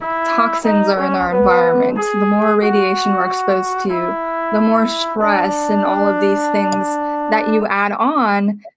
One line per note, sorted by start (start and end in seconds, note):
0.01 0.63 E4
0.63 0.96 D#4
0.97 1.30 C#4
1.30 1.95 B3
1.96 2.61 G#4
2.61 3.89 F#4
3.89 5.19 E4
5.20 7.65 D4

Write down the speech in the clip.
toxins are in our environment, the more radiation we're exposed to, the more stress and all of these things that you add on,